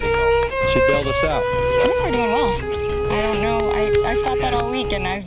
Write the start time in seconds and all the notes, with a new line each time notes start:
0.00 A#4
0.50 C5
1.03 C#5
1.31 B4
2.07 A#4
2.60 G#4